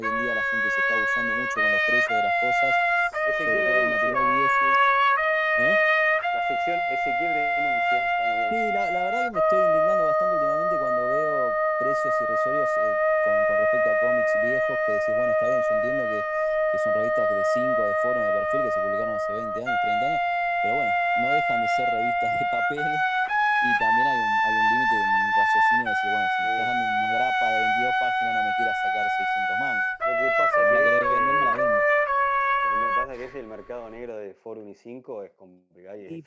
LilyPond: \new Staff \with { instrumentName = "trumpet" } { \time 4/4 \tempo 4 = 58 cis''4. dis''8 f''4 dis''4 | cis''4 dis''4 f''2~ | f''4 dis''2.~ | dis''1~ |
dis''2. f''4~ | f''2 fis''8 gis''8 a''4~ | a''4 fis''2.~ | fis''4 e''8 d''8 cis''8 d''8 cis''4 | }